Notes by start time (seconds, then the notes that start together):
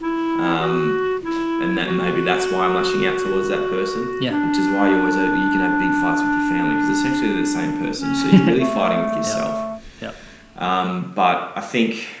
0.00 E4
0.59 F#4
1.22 E4
1.85 F#4
4.29 D4
7.97 C#4
8.57 A3